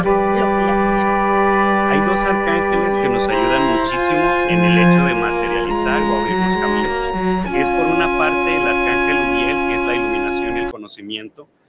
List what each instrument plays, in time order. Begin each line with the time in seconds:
0.00 cello G3, saxophone G4, flute B4, oboe D5
3.29 cello E4, flute C5, oboe A#5
3.87 cello F4, saxophone F4, oboe G#5
4.49 cello F3
5.07 cello A#3, flute C#5
5.68 cello G#3, oboe A#5
6.28 cello F#3, saxophone F#4
6.54 cello G#3
6.86 cello A#3
7.13 cello F#3
7.45 cello C#4, saxophone F4, oboe G#5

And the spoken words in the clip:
lo que le hace bien a su vida. Hay dos arcángeles que nos ayudan muchísimo en el hecho de materializar o abrirnos caminos, que es por una parte el arcángel Uriel, que es la iluminación y el conocimiento.